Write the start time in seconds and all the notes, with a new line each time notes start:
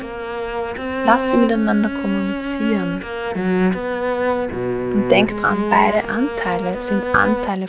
0.00 A#3
0.76 C4
1.50 C#4
3.02 A#3
3.35 F#3
3.73 B3
4.52 B2
5.28 G#3
5.99 A#3
6.73 B3